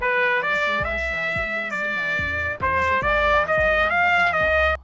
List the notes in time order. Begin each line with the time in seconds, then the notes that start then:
0.00 B4
0.42 D5
0.84 E5
1.71 D5
2.61 C5
3.02 D5
3.47 D#5
3.90 F5
4.32 D#5